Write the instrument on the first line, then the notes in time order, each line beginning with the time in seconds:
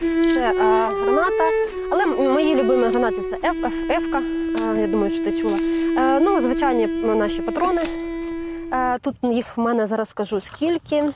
viola
0.01 E4
0.43 F#4
0.86 G4
1.25 A4
1.70 F#4
3.41 E4